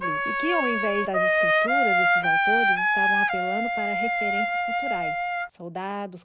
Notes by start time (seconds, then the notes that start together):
0.00 C#5
1.13 D#5
1.67 F5
2.23 G5
2.76 G#5
3.29 F5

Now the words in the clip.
livro e que, ao invés das escrituras, esses autores estavam apelando para referências culturais. Soldados,